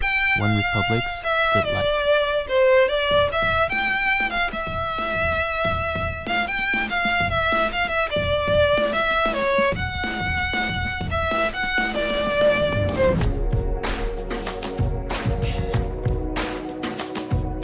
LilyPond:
\new Staff \with { instrumentName = "violin" } { \time 4/4 \tempo 4 = 146 g''4 f''2 e''4 | d''2 c''4 d''4 | e''4 g''4. f''8 e''4~ | e''2.~ e''16 f''8 g''16~ |
g''8. f''4 e''4 f''8 e''8 d''16~ | d''4.~ d''16 e''4 cis''4 fis''16~ | fis''2. e''4 | fis''4 d''2~ d''8 c''8 | }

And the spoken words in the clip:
One Republic's Good Life.